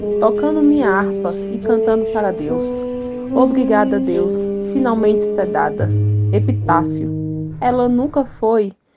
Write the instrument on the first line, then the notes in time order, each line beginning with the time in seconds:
tuba
0.00 G#3
0.80 G3
1.63 A3
2.48 B3
3.30 C4
4.12 G3
4.96 G#3
5.78 G#2
6.65 D#3